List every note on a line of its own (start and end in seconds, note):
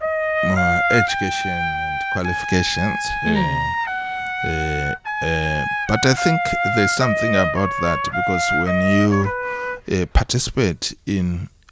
0.00 0.55 D#5
0.55 1.07 F5
1.07 2.19 G5
2.23 3.35 G#5
3.35 3.86 A#5
3.86 4.98 F#5
5.04 5.87 G#5
5.87 6.15 F#5
6.16 6.99 F5
6.99 7.55 D#5
7.55 8.11 C#5
8.12 8.65 F5
8.65 9.07 D#5
9.10 9.24 C#5
9.24 9.80 B4